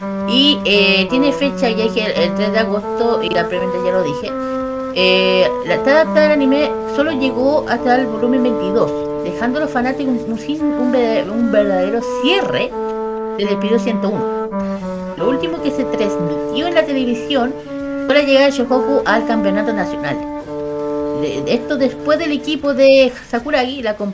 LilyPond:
\new Staff \with { instrumentName = "bassoon" } { \time 4/4 \tempo 4 = 85 g4 fis8 e8 fis4 g4 | a4 b4 c'4 b4 | a8 g8 a4 a,4 d4~ | d2. d'4 |
cis'4 b4 a4 g4 | a8 g8 fis8 e8 d2~ | d4 cis'4. a8 d'4~ | d'4 d2. | }